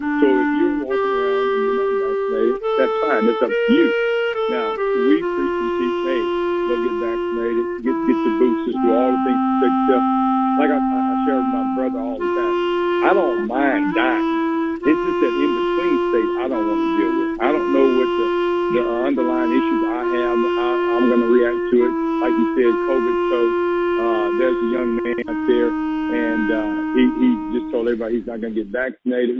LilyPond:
\new Staff \with { instrumentName = "clarinet" } { \time 4/4 \tempo 4 = 69 d'4 g'2 a'4 | ais'4 a'8 g'8 f'2~ | f'4 e'4 c'2~ | c'2 f'4. dis'16 d'16 |
e'4 f'2 e'4 | f'2 e'4 f'4~ | f'4 e'4 f'2~ | f'4 dis'2. | }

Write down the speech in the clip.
So if you're walking around and you're not vaccinated, that's fine. That's up to you. Now, we preach and teach, hey, go get vaccinated, get get the boosters, do all the things to take stuff. Like I, I share with my brother all the time. I don't mind dying. It's just that in between state I don't want to deal with. I don't know what the the underlying issues I have, how I'm going to react to it. Like you said, COVID toe uh, there's a young man out there, and uh, he, he just told everybody he's not going to get vaccinated.